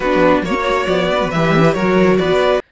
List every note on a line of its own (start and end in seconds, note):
0.00 0.42 B3
0.00 0.45 D4
0.00 0.43 F#4
0.00 0.42 B4
0.42 0.86 A#3
0.42 1.32 F#4
0.42 1.09 C#5
0.42 0.86 C#5
0.86 1.31 B3
0.86 1.29 D5
1.09 1.74 B4
1.31 1.75 E3
1.31 1.77 G4
1.31 1.73 E5
1.73 2.18 F#3
1.73 2.60 F#4
1.73 2.17 A#4
1.73 2.16 C#5
2.17 2.60 B3
2.17 2.60 B4
2.17 2.60 D5